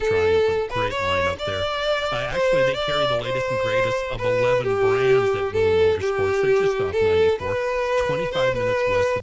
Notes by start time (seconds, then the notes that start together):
0.00 A4
0.69 B4
0.90 C#5
1.38 D5
2.32 C5
2.74 D5
3.23 C5
4.18 B4
4.63 G4
5.53 A4
6.00 G4
6.92 A4
7.39 B4
8.31 C5
8.53 B4